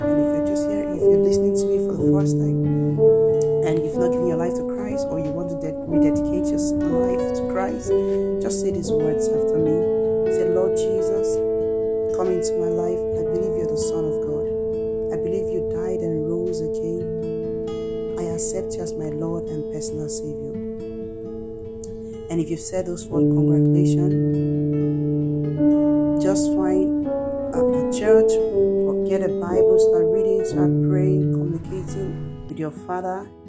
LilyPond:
\new Staff \with { instrumentName = "tuba" } { \time 4/4 \tempo 4 = 61 d'4 g4 d4 a4 | b4 cis'4 d'4 b4 | g4 a2.~ | a1~ |
a1~ | a2.~ a8 d8~ | d2 d'4. cis'8 | b8 a8 g4 a4 d4 | }